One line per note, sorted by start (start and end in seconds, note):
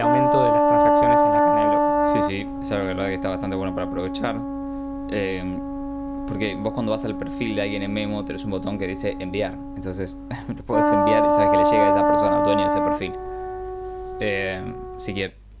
0.00 2.30 D4
2.30 10.67 C#4
10.72 12.99 D4
12.99 15.29 F#4